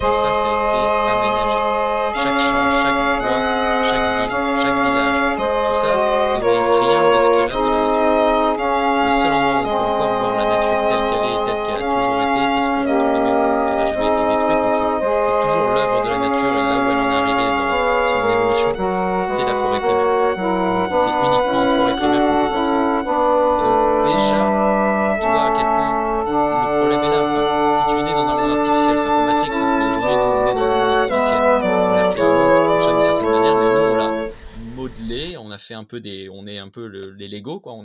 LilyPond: <<
  \new Staff \with { instrumentName = "violin" } { \time 4/4 \tempo 4 = 56 dis''2 f''4 fis''4 | f''4 dis''4 cis''4 dis''4 | f''4 dis''2 f''4 | dis''2. f''4~ |
f''4. fis''2~ fis''8~ | fis''2~ fis''8 e''4.~ | e''8 fis''2 a''4.~ | a''8 fis''8 e''8 d''8 cis''8 d''8 cis''4 | }
  \new Staff \with { instrumentName = "saxophone" } { \time 4/4 c''2 cis''4 dis''4 | cis''4 c''4 ais'4 gis'4~ | gis'1 | g'4 gis'4 c''4 cis''4~ |
cis''4. ais'8 b'8 cis''8 ais'8 b'8~ | b'8 a'4 b'2 a'8~ | a'1 | d''8 cis''8 b'8 a'8 gis'4 a'4 | }
  \new Staff \with { instrumentName = "saxophone" } { \time 4/4 gis'1~ | gis'4. fis'8 f'4 dis'4 | cis'4 c'2 cis'4 | ais4 dis'4 gis'2~ |
gis'4. fis'4. e'8 d'8 | e'8 fis'8 e'8 d'2 cis'8~ | cis'8 d'2. e'8 | fis'4 b4 e'2 | }
  \new Staff \with { instrumentName = "bassoon" } { \time 4/4 gis2 cis'4 c'4 | cis'4 gis4 ais4 c'4 | cis'4 gis2 cis'4~ | cis'4 c'4 gis4 cis'4~ |
cis'8 b8 ais8 fis8 gis8 ais8 fis8 b8 | cis'8 d'8 cis'8 b8 a8 g4 a8~ | a8 d2 d'4 cis'8 | b8 a8 gis8 fis8 e4 a4 | }
>>